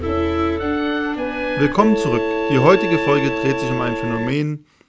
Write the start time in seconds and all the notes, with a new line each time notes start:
0.00 E4 A4 E5
0.06 C#4
0.59 D4 F#5
1.16 B3 B4 G#5
1.74 A3 E4 C#5 A5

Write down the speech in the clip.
Willkommen zurück. Die heutige Folge dreht sich um ein Phänomen,